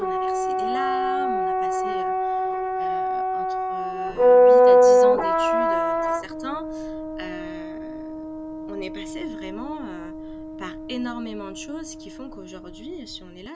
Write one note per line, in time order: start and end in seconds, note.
0.00 4.14 F#4
4.14 5.18 B3
5.19 6.23 E4
6.23 13.46 D#4